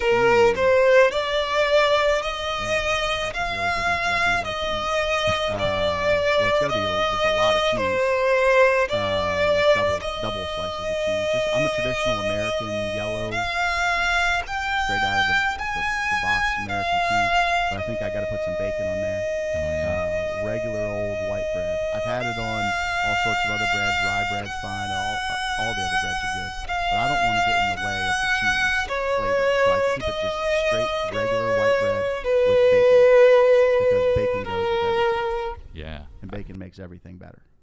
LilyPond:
\new Staff \with { instrumentName = "violin" } { \time 4/4 \tempo 4 = 54 ais'8 c''8 d''4 dis''4 f''4 | dis''4 d''4 dis''4 c''4 | d''4 dis''2. | f''4 g''4 gis''4 f''4 |
dis''1 | f''2 fis''2 | f''4 fis''4 cis''4 dis''4 | cis''4 b'2 ais'4 | }